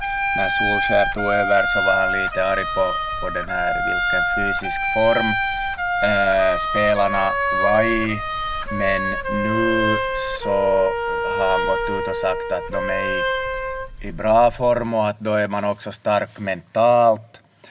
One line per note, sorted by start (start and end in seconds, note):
0.00 1.15 G5
1.16 2.30 F5
2.30 3.46 D#5
3.47 4.63 F5
4.63 5.77 G5
5.77 6.35 F5
6.37 6.93 D#5
6.93 8.08 C#5
8.08 8.65 D#5
8.66 9.23 C#5
9.23 10.38 C5
10.40 12.71 A#4
12.71 13.86 C5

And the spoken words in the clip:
när Solskär tog över så var han lite arg på, på den här vilken fysisk form eh, spelarna var i Men nu så har han gått ut och sagt att de är i, i bra form och att då är man också stark mentalt.